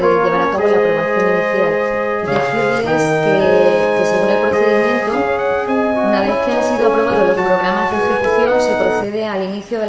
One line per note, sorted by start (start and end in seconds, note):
0.00 0.57 A#3
0.00 0.29 F4
0.00 0.57 A#4
0.00 0.58 C#5
0.30 0.56 C#4
0.56 2.26 G#3
0.56 2.83 G#4
0.56 2.24 C5
0.56 2.26 D#5
2.24 2.83 C#3
2.24 2.52 C#5
2.24 2.83 F5
2.54 2.82 C5
2.83 3.40 D#3
2.83 4.52 D#4
2.83 3.39 A#4
2.83 3.39 G5
3.39 5.12 G#3
3.39 5.09 C5
3.39 4.52 G#5
4.52 5.94 G#4
4.52 5.09 D#5
5.10 5.66 C#4
5.10 5.66 C#5
5.10 5.38 F5
5.38 5.66 F#5
5.66 6.23 C4
5.66 6.24 D#5
5.66 7.37 G#5
5.94 6.23 F#4
6.24 6.52 C#4
6.24 6.50 E4
6.24 7.94 C#5
6.50 6.78 B3
6.50 6.78 D#4
6.78 7.06 A3
6.78 7.36 C#4
7.10 7.36 G#3
7.36 7.90 F#3
7.36 8.21 F#4
7.36 7.92 A5
7.90 8.19 G#3
7.90 8.77 B4
7.90 8.46 G#5
8.23 8.49 A3
8.23 8.50 E4
8.46 9.04 B3
8.46 9.04 D#4
8.46 9.03 F#5
8.77 9.04 A4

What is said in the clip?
llevar a cabo la aprobación inicial. Decirles que según el procedimiento, una vez que han sido aprobados los programas de ejecución, se procede al inicio de